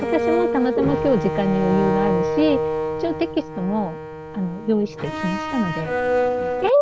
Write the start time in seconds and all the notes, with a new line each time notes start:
0.00 A#3
0.84 D#3
5.04 D#4
5.85 B3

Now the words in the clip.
私もたまたま今日時間に余裕があるし、一応テキストも、あの、用意してきましたので、うんえ